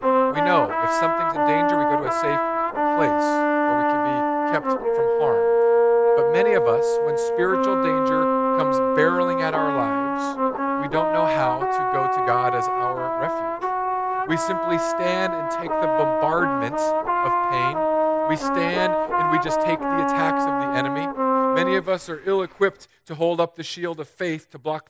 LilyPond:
\new Staff \with { instrumentName = "trombone" } { \time 4/4 \tempo 4 = 88 c'8 d'8 e'4 d'4 e'4 | d'2~ d'8. c'16 ais4~ | ais2. c'4~ | c'2 cis'4~ cis'16 c'16 cis'8 |
dis'4 fis'2 e'4 | fis'4 e'2 dis'4 | cis'8 dis'8 f'4 dis'4 cis'8 dis'8 | f'8 dis'8 cis'2 c'4 | }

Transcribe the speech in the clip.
We know if something's in danger, we go to a safe place where we can be kept from harm. But many of us, when spiritual danger comes barreling at our lives, we don't know how to go to God as our refuge. We simply stand and take the bombardment of pain. We stand and we just take the attacks of the enemy. Many of us are ill equipped to hold up the shield of faith to block